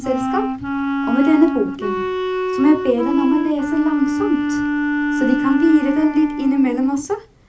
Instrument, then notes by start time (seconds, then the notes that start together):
clarinet
0.00 C4
0.59 C#4
1.78 F#4
2.94 E4
3.55 D4